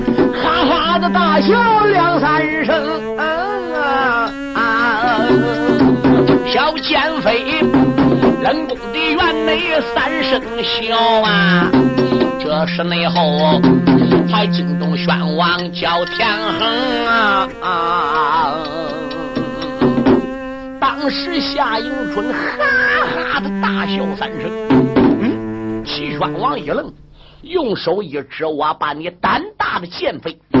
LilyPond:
\new Staff \with { instrumentName = "cello" } { \time 4/4 \tempo 4 = 72 b4 g4 d4 a4 | b4 cis'4 d'4 b4 | c'2~ c'8 ais8 a8 ais8 | c'8 ais8 a8 f8 c'4 f4~ |
f2. f'8 e'8 | d'8 c'8 ais4 c'2~ | c'4 cis'4 d'4 b4 | g4 a4 a,4 d4 | }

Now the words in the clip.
哈哈的大笑两三声，嗯啊啊！小奸妃，冷宫的院内三声笑啊，这是内后才惊动宣王叫天恒啊啊！当时夏迎春哈哈的大笑三声，嗯，齐宣王一愣，用手一指：“我把你胆大的贱妃，